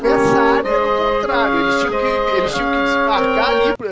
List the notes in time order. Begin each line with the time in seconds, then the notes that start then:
0.00 A#3 C#4 G4 C#5
0.61 G#3 G#4 C5 D#5
1.24 C#4 C#5 F5
1.88 G#3 C5 D#5
2.51 C#4 C#5 F5
3.11 C4 A#4 G5
3.45 A#3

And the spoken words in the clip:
Essa área era o contrário. Eles tinham que, eles tinham que desembarcar ali,